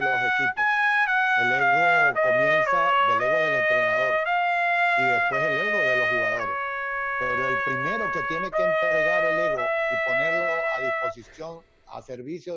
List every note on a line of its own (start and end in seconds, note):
0.00 0.53 F#5
0.56 1.06 G#5
1.06 1.59 F#5
1.59 2.12 F5
2.14 2.66 D#5
2.66 3.19 C#5
3.19 4.25 D#5
4.25 5.31 F5
5.31 6.38 D#5
6.38 8.51 C#5
8.52 9.57 D#5
9.57 11.16 E5